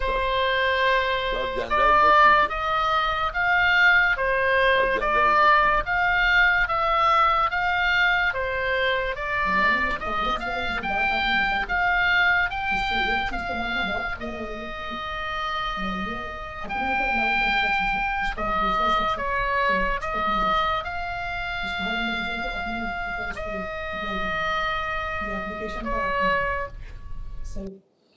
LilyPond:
\new Staff \with { instrumentName = "oboe" } { \time 4/4 \tempo 4 = 72 c''2 d''4 dis''4 | f''4 c''4 d''4 f''4 | e''4 f''4 c''4 d''4 | dis''8 f''8 g''4 f''4 g''4 |
f''4 dis''2. | g''2 dis''4 cis''4 | dis''4 f''2. | dis''2. cis''4 | }